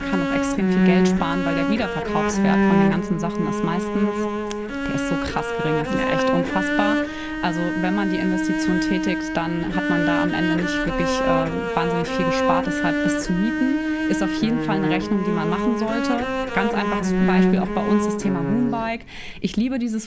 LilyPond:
\new Staff \with { instrumentName = "cello" } { \time 4/4 \tempo 4 = 102 cis'4 fis4 cis'4 ais8 gis8 | g4 gis2. | cis'4 ais4 c'4 d'4 | dis'1~ |
dis'8 d'4 dis'8 d'8 c'4 ais8~ | ais8 c'4 d'4 dis'4.~ | dis'8 dis4 gis4. cis'8 c'8 | ais8 gis8 fis4 gis4 cis4 | }